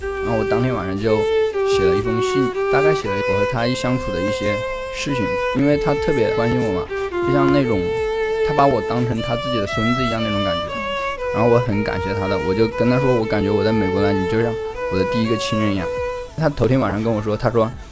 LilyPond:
\new Staff \with { instrumentName = "violin" } { \time 4/4 \tempo 4 = 118 g'2 a'4 g'4 | fis'4 g'4 b'4 c''4~ | c''2 b'4 a'4~ | a'4. g'8 f'4 a'4~ |
a'2 d''4 e''4 | d''4 cis''4 b'4 ais'4~ | ais'4 b'4 a'2~ | a'4 b'4 cis''4 b'4 | }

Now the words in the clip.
然后我当天晚上就写了一封信，大概写了我和他一相处的一些事情，因为他特别关心我嘛，就像那种他把我当成他自己的孙子一样那种感觉。然后我很感谢他的，我就跟他说，我感觉我在美国呢，你就像我的第一个亲人一样。他头天晚上跟我说，他说，